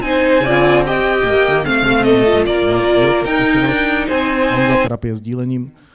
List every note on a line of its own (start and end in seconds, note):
0.00 1.22 C4
0.00 0.43 D#4
0.00 0.44 C5
0.00 0.82 G#5
0.44 0.85 F4
0.44 0.84 D5
0.85 1.64 G4
0.85 1.64 D#5
0.85 1.65 G5
1.24 1.65 A#3
1.64 2.46 A3
1.64 2.24 C4
1.64 2.05 F5
1.64 2.03 F5
2.03 2.45 A4
2.03 2.43 D#5
2.26 3.26 F4
2.45 3.24 A#3
2.45 4.07 A#4
2.45 3.24 D5
3.24 3.65 D#4
3.24 4.87 D#4
3.24 4.06 G5
3.66 4.07 D4
4.07 4.87 C4
4.07 4.87 C5
4.07 4.87 G#5